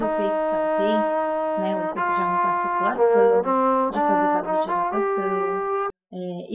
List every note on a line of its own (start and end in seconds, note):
0.00 1.95 D#4
1.95 2.94 F4
2.96 3.43 A#3
3.43 3.93 C4
3.94 4.43 D4
4.44 4.67 D#4
4.67 4.92 F4
4.92 5.90 G4